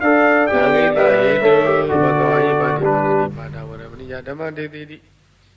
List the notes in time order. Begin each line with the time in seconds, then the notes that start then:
0.00 D4 A4 D5 F5
0.46 B3 G4 G5
0.94 G3 B4 E5
1.39 A3 A4 C#5
1.65 G4
1.88 D3 F#4 A4 D5
2.78 G3 D4
2.84 G4 B4